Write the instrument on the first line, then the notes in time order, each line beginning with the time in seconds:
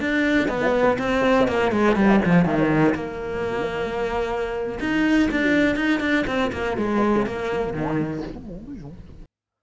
cello
0.00 D4
0.48 B3
0.98 C4
1.48 A#3
1.71 G#3
1.95 G3
2.25 F3
2.45 D#3
2.94 A#3
4.80 D#4
5.31 D4
5.75 D#4
6.00 D4
6.26 C4
6.52 A#3
6.77 G#3
7.26 A#3
7.73 D#3